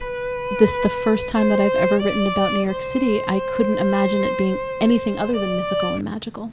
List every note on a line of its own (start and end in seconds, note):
0.00 1.32 B4
1.34 1.99 C5
1.99 2.65 D5
2.68 5.33 C5
5.33 6.00 D5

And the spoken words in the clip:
This the first time that I've ever written about New York City, I couldn't imagine it being anything other than mythical and magical.